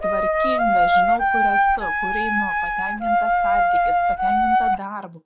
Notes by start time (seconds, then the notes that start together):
0.00 D#5
0.58 F5
1.18 G5
1.79 G#5
3.00 F5
4.16 F#5